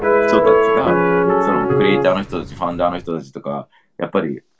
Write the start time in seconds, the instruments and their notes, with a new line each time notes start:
0.00 tuba G#3, trombone E4, trumpet B4, horn B4
0.42 tuba A3, trumpet C#5
0.66 horn A4
0.83 tuba F3, trombone C#4, horn G#4, trumpet B4
1.24 tuba F#3, trumpet A4
1.46 horn F#4
1.68 tuba C#3, trumpet G#4
1.87 horn F4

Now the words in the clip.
人たちが、そのクリエイターの人たち、ファンダーの人たちとか、やっぱり